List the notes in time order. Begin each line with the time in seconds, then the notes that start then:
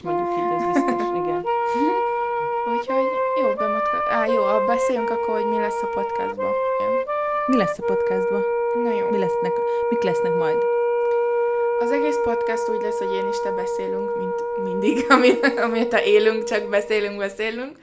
0.03 F4
1.43 A#4
2.86 C5
3.56 D5
4.25 C5
4.93 A#4
6.37 C5
7.05 D5
7.78 A#4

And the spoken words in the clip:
mondjuk így, az biztos, igen. Úgyhogy jó, bemutka... Á, jó, beszéljünk akkor, hogy mi lesz a podcastban. Igen. Mi lesz a podcastban? Na jó. Mi lesznek, mik lesznek majd? Az egész podcast úgy lesz, hogy én is te beszélünk, mint mindig, amit a élünk, csak beszélünk, beszélünk.